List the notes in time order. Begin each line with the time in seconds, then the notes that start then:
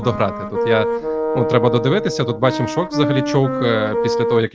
0.00 G#3
0.53 A#3
1.00 D#3
2.41 D#4
2.90 D4
3.41 C4
3.91 A#3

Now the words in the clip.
дограти. Тут я ну треба додивитися. Тут бачимо шок взагалі чоук е, після того, як